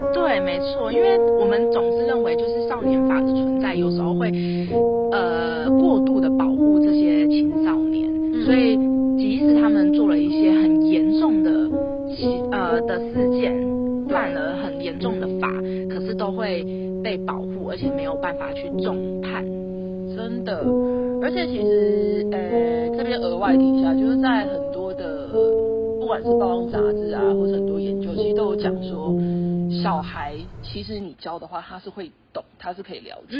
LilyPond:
\new Staff \with { instrumentName = "tuba" } { \time 4/4 \tempo 4 = 64 cis'4 ais2 c'4 | f4 ais4 c'4 d'4 | dis'4 c'4 d'4 dis'4~ | dis'8 cis'8 b8 ais8 b4 cis'4 |
fis2. cis'4 | fis2 b4 gis4 | ais4 c'4 cis'4 a4 | ais8 gis8 g4 gis8 fis8 f4 | }